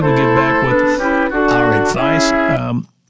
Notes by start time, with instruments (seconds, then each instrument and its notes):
0.00 bassoon A3, clarinet E4, oboe A4, flute C5
0.65 bassoon B3, clarinet D4, flute B4
0.96 bassoon C#4, clarinet E4, oboe G4
1.29 bassoon D4, oboe F#4, clarinet F#4, flute A4
1.94 bassoon C#4, clarinet E4, oboe G#4, flute E5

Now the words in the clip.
We give back with our advice. Um,